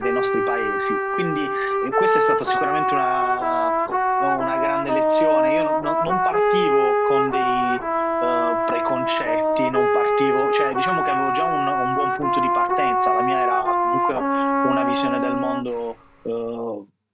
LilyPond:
\new Staff \with { instrumentName = "trombone" } { \time 4/4 \tempo 4 = 123 g'1 | a'4 fis'2 e'4 | fis'4 e'4 dis'2 | e'8 fis'8 gis'2 fis'4 |
e'2. dis'4 | gis'2 fis'2~ | fis'4 f'4 fis'2 | f'4 cis'2. | }